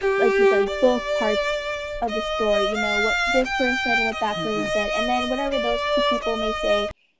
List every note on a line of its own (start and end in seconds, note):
0.01 0.66 G4
0.66 2.04 D5
2.08 2.74 D#5
2.74 3.43 F5
3.44 4.12 G5
4.12 5.50 D#5
5.52 6.21 D5
6.22 6.91 D#5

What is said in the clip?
like you said, like both parts of the story. You know what this person and what that person mm-hmm. said, and then whatever those two people may say,